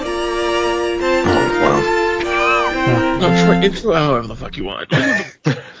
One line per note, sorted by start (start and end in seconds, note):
0.00 1.00 A#3
0.00 2.72 F4
0.00 0.98 D5
0.00 1.01 A#5
1.00 1.24 C4
1.00 1.23 C5
1.00 1.25 A5
1.23 1.49 D4
1.23 1.72 A#4
1.23 1.52 A#5
1.49 1.74 D#4
1.49 1.72 F5
1.72 2.22 F4
1.72 2.22 A4
1.72 2.21 A5
2.22 2.71 A#3
2.22 2.73 D5
2.22 3.20 G5
2.72 3.21 C4
2.72 3.21 E4
2.72 2.95 C5
2.95 3.20 A#4
3.20 3.72 F3
3.20 3.71 C4
3.20 3.70 A4
3.20 3.69 F5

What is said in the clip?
Oh, wow. No, No, try intro however the fuck you want.